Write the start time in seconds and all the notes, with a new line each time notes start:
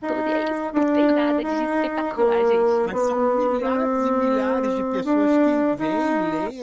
0.02 D#4
0.73 D4
1.43 D#4
2.16 A#3
2.92 B3
3.60 C4
5.04 D4
5.78 D#4